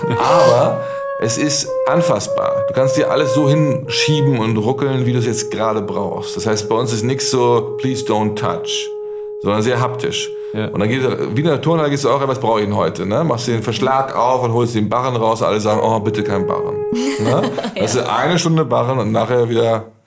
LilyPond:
\new Staff \with { instrumentName = "horn" } { \time 4/4 \tempo 4 = 109 ais'8 c''8 cis''2 c''4 | cis''4 c''2 ais'4 | gis'1~ | gis'1~ |
gis'1~ | gis'1~ | gis'1~ | gis'8 ais'8 gis'2. | }